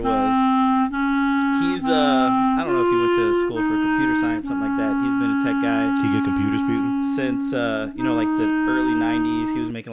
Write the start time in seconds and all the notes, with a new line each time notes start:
0.02 C4
0.89 C#4
1.80 C4
2.65 F4
3.52 D#4
4.42 C#4
7.95 D#4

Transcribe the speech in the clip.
was he's uh I don't know if he went to school for computer science, something like that. He's been a tech guy He get computers putin. since uh you know like the early '90s. He was making